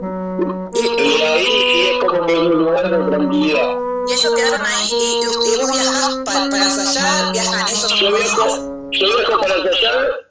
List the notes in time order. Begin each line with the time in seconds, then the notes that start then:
0.00 F#3
0.71 A#3
1.43 B3
2.10 E3
2.82 F#3
3.51 B3
4.21 A#3
4.55 G#3
4.88 A#3
5.58 C4
6.27 C#4
6.97 F#3
7.70 G#3
8.38 C#3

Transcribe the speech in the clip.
Y ahí sí es como que es un lugar de tranquilidad. Y ellos quedaron ahí y, y, y vos viajás pa- para ensayar, viajan esos Yo viajo, yo viajo para ensayar